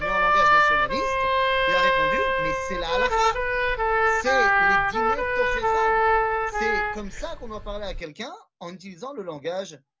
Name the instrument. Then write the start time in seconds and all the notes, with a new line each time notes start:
oboe
0.00 D5
0.88 C5
2.87 B4
3.10 A4
3.34 B4
3.77 A4
4.24 G4
4.93 A4
5.17 B4
5.61 A4
6.52 G#4